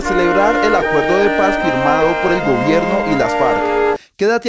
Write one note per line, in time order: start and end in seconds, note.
0.00 0.79 D4
0.00 0.82 F4
0.00 1.59 A#4
0.00 0.82 F5
0.82 1.21 D#4
0.82 3.20 D#4
0.82 2.38 G5
1.21 1.60 D4
1.59 2.00 C4
1.59 3.17 C5
2.03 2.41 A#3
2.38 3.20 G#3
2.38 3.96 F5
3.19 3.96 A#3
3.19 3.96 D4
3.19 3.58 A#4
3.58 3.96 G#4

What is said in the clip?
celebrar el acuerdo de paz firmado por el gobierno y las FARC. Quédate